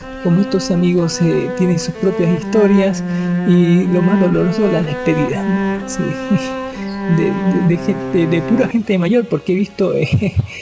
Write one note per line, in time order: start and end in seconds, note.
0.01 0.98 C4
0.99 1.94 B3
1.94 2.41 A3
2.41 2.89 G3
2.89 3.84 F3
3.84 4.33 G3
4.37 4.84 A3
4.84 5.32 B3
5.32 5.80 G3
5.80 6.75 C4
6.75 7.72 G3
7.72 8.69 C3